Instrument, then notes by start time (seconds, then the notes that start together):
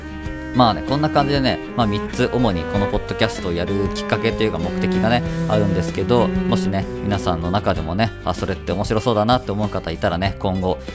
cello
0.00 D#4
1.68 G#3
2.10 A#3
2.52 B3
2.93 A#3
3.37 G#3
4.65 F#3
5.07 E3
5.93 F#3
6.78 B2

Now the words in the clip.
まあね、こんな感じでね、まあ、3つ主にこのポッドキャストをやるきっかけというか目的がね、あるんですけど、もしね、皆さんの中でもね、あ、それって面白そうだなって思う方いたらね、今後